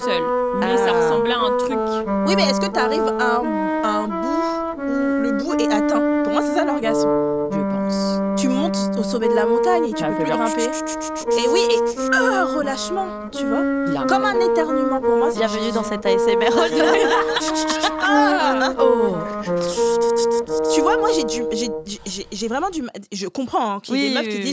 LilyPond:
\new Staff \with { instrumentName = "bassoon" } { \time 4/4 \tempo 4 = 88 b4 ais4 b8 a8 g4 | a4 dis'4 e'4 cis'4 | d'2 d4 g4~ | g4. ais4 dis'4.~ |
dis'8 ais4 c'4 gis4 cis'8~ | cis'8 c'8 ais8 c'8 ais8 gis4 ais8~ | ais8 dis4 dis'4 d'8 c'8 ais8 | gis8 f8 ais4 dis2 | }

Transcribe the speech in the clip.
seule. Mais Ah. ça ressemblait à un truc. Oui, mais est-ce que tu arrives à un, à un bout où le bout est atteint? Pour moi, c'est ça l'orgasme. Je pense. Tu montes au sommet de la montagne et tu peux plus genre grimper. tch, tch, tch, tch, tch, Et oui, et euh, relâchement, tu vois Comme un éternuement pour moi. c'est Bienvenue dans cette ASMR. Ah oh. Tu vois, moi, j'ai du, j'ai, vraiment du, je comprends hein, qu'il y ait Oui, des meufs oui, qui oui.